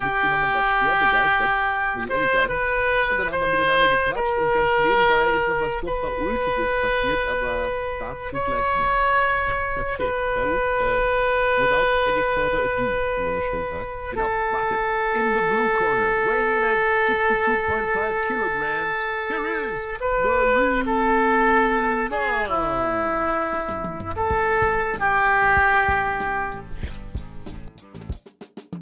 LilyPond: \new Staff \with { instrumentName = "oboe" } { \time 4/4 \tempo 4 = 72 g'2~ g'8 c''8 b'4 | c''4 ais'2 b'4~ | b'2 cis''2 | b'1~ |
b'4 a'2.~ | a'1 | b'4 a'4. gis'8 e'4~ | e'4 a'4 g'2 | }